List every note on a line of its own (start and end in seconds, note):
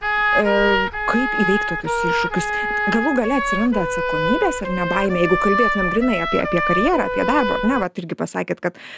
0.01 0.44 G#4
0.44 0.90 A#4
0.92 1.84 G#4
1.84 2.30 A#4
2.30 3.22 G#4
3.22 3.68 C#5
3.71 4.63 B4
4.63 5.09 C5
5.09 6.00 D5
6.00 6.43 E5
6.43 6.90 D5
6.92 7.85 B4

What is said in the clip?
e, kaip įveikti tokius iššūkius. Galų gale atsiranda atsakomybės ar ne baimė, jeigu kalbėtumėm grinai apie, apie karjerą, apie darbą, ar ne, va, irgi pasakėt, kad